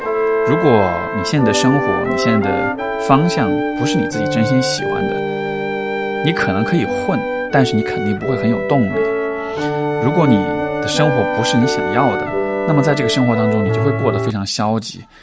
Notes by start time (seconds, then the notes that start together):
0.00 A3 E4 A4 C5
1.35 B3 D4 G4 D5
2.05 C4 E5
2.40 D4 F5
2.74 C#4 E4 A4 G5
3.43 D4
3.77 A#4
4.10 D3 C5 F#5
4.78 G3 A#4 G5
6.84 B3 B4
7.50 A3 F#4 F#5
8.20 G3 B4 E5
8.88 A3 C#4 A4
9.56 D3 D4 F#5
10.23 D4
10.59 C#4
10.92 B3 B4 G5
11.59 A3 F#4 F#5
12.26 G3 B4 E5
12.98 A3 A4
13.31 B3
13.65 A2 C#4
14.00 G4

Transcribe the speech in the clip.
如果你现在的生活，你现在的方向不是你自己真心喜欢的，你可能可以混，但是你肯定不会很有动力。如果你的生活不是你想要的，那么在这个生活当中，你就会过得非常消极，